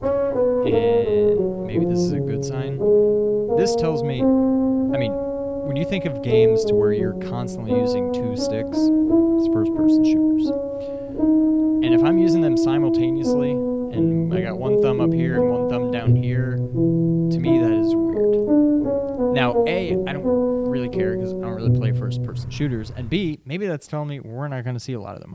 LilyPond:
\new Staff \with { instrumentName = "tuba" } { \time 4/4 \tempo 4 = 86 cis'8 b8 ais8 gis8 fis8 f8 cis4 | gis4 ais4 c'4 cis'4~ | cis'4 a8 gis8 fis4 b4 | cis'8 dis'8 e'4 dis'4 cis'4 |
dis'4 e'2 b4 | e8 fis8 gis8 e8 b4 b,4 | e4 e'4 gis8 d'8 cis'8 b8 | ais8 fis8 b4 fis4 b,4 | }